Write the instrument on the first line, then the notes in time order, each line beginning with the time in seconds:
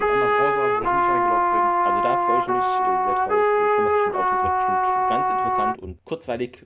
trombone
0.00 G#4
0.84 F4
2.47 F#4
3.29 G#4
4.12 F#4